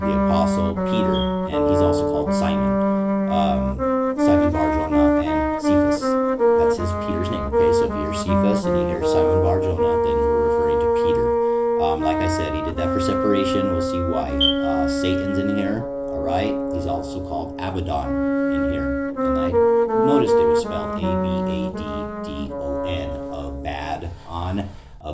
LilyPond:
\new Staff \with { instrumentName = "bassoon" } { \time 4/4 \tempo 4 = 80 g4 fis4 d4 g4~ | g4 c'8 d'8 dis'8 d'8 dis'8 d'8 | c'8 ais8 gis4 ais8 gis8 g8 f8 | dis4 ais2. |
dis'4 c'2 cis'4~ | cis'4 cis2. | cis'4. c'8 ais8 a8 ais8 gis8 | fis4 gis4 cis2 | }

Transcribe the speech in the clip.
the Apostle, Peter, and he's also called Simon, um, Simon Barjona, and Cephas. That's his Peter's name. Okay, so if you hear Cephas and you hear Simon Barjona, then we're referring to Peter. Um, like I said, he did that for separation. We'll see why. Uh, Satan's in here. All right, he's also called Abaddon in here, and I noticed it was spelled A B A D D O N, a bad on, a